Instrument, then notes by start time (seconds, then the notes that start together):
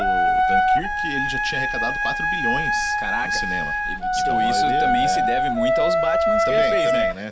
flute
0.00 F#5
0.82 G#5
4.00 F#5
5.54 E5